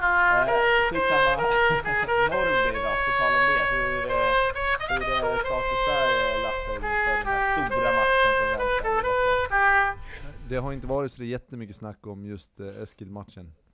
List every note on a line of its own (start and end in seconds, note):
0.00 0.45 F4
0.47 0.92 A#4
0.94 1.37 C5
1.37 1.82 A#4
1.84 2.06 G#4
2.07 2.29 A#4
2.31 2.73 C5
2.73 4.08 C#5
4.08 4.53 C5
4.54 4.77 C#5
4.79 4.88 D#5
4.88 4.99 F5
5.00 5.22 D#5
5.22 5.43 A#4
5.43 6.79 C5
6.82 7.25 G#4
7.25 7.70 G4
7.70 8.58 C5
8.58 8.81 B4
8.83 9.03 A4
9.03 9.48 B4
9.50 9.95 G4